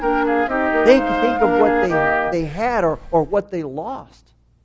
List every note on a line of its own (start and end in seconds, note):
0.00 0.46 A#3
0.00 0.47 D4
0.00 0.24 A#4
0.00 0.25 G5
0.26 0.49 G#4
0.26 0.48 F5
0.46 0.70 C4
0.46 1.39 D#4
0.46 0.94 G4
0.46 0.95 D#5
0.72 0.95 A#3
0.94 1.40 G#3
0.94 1.39 C5
0.94 1.89 F5
1.39 1.87 A#3
1.39 1.86 D4
1.39 1.63 A#4
1.65 1.88 G#4
1.87 2.33 D#3
1.87 2.36 A#3
1.87 2.35 G4
1.87 2.35 D#5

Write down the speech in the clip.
They think of what they, have, they had or, or what they lost,